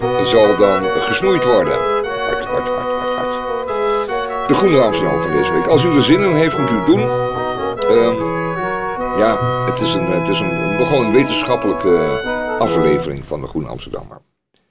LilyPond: <<
  \new Staff \with { instrumentName = "oboe" } { \time 4/4 \tempo 4 = 147 dis''4. e''8 fis''4 dis''4 | e''4 fis''4 dis''2~ | dis''4 e''4 fis''8 e''8 dis''4 | cis''2 dis''4 e''4~ |
e''4 dis''2 e''8 dis''8 | cis''2 dis''2 | gis''1~ | gis''4 fis''2 e''4 | }
  \new Staff \with { instrumentName = "saxophone" } { \time 4/4 fis'4 b'4 cis''4 b'4~ | b'4 cis''4 b'2~ | b'2 cis''4. b'8~ | b'4 ais'4 b'2 |
ais'4 fis'2 b'4~ | b'4 ais'4 b'2~ | b'1 | cis''2 b'8 a'8 gis'4 | }
  \new Staff \with { instrumentName = "trombone" } { \time 4/4 b4 fis'2. | gis'4 fis'2.~ | fis'4 gis'4 fis'4. gis'16 a'16 | gis'4 fis'2 e'4 |
cis'4 b4 dis'8 cis'8 b4 | gis'4 fis'2. | e'1~ | e'2 dis'4 b4 | }
  \new Staff \with { instrumentName = "tuba" } { \time 4/4 b,4 b4 ais4 b4 | ais8 gis8 ais4 b2~ | b8 ais8 gis4 ais4 b4 | e4 fis4 b,4 cis4 |
fis4 b,4 b8 ais8 gis8 fis8 | e4 fis4 b4 b,4 | e2. e'8 dis'8 | cis'8 b8 a4 b4 e4 | }
>>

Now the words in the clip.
zal dan gesnoeid worden. Hard, hard, hard, hard, hard. De Groene Amsterdam van deze week. Als u er zin in heeft, moet u het doen. Ehm, ja, het is, een, het is een, nogal een wetenschappelijke aflevering van de Groene Amsterdammer.